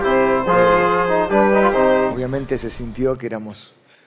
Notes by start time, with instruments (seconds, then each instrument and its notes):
0.00 bassoon C3, trombone E4, trumpet G4, violin C5
0.45 bassoon F3, trombone F4, trumpet G#4
1.08 trombone D#4
1.29 bassoon G3, trombone D4, trumpet G4, violin B4
1.54 trombone D#4
1.62 trombone F4
1.72 bassoon C3, trombone D#4, violin C5